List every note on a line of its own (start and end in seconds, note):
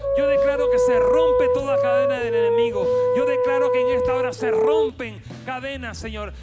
0.00 0.55 C#5
0.55 1.61 B4
1.61 2.16 C#5
2.17 2.71 A#4
2.71 4.35 B4
4.38 4.89 A4